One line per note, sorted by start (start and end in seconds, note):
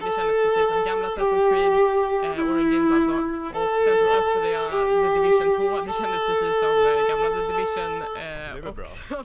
0.00 1.18 A4
1.18 2.35 G4
2.35 3.52 E4
3.52 4.70 A4
4.70 5.86 G4
5.86 8.21 A4